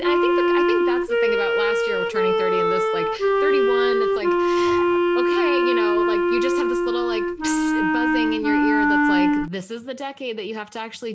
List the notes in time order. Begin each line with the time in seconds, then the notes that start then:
0.00 F4
1.07 A#4
2.11 A4
3.19 G4
4.21 F4
7.37 D#4
8.41 D4